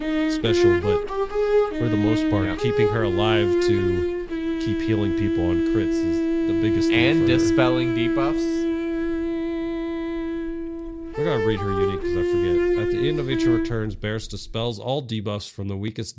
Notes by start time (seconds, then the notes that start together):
0.00 D#4
0.45 F4
0.82 G#4
1.08 G4
1.30 G#4
1.71 D#4
2.56 G#4
2.99 F4
4.29 E4
11.14 A4
11.56 G4
12.01 F4
13.29 E4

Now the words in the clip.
special but for the most part Yep. keeping her alive to keep healing people on crits is the biggest thing And for her. dispelling debuffs. I gotta read her unique because I forget. At the end of each of her turns, Barriss dispels all debuffs from the weakest